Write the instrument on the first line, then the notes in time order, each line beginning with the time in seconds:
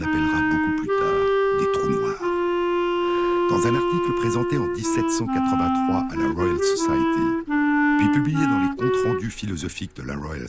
clarinet
0.00 D#4
0.85 G4
2.20 F4
4.80 E4
5.23 C4
6.11 E4
6.36 F4
6.57 G4
6.76 E4
7.47 D4
8.29 C#4
8.77 F#4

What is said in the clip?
appellera beaucoup plus tard des trous noirs. Dans un article présenté en 1783 à la Royal Society, puis publié dans les comptes rendus philosophiques de la Royal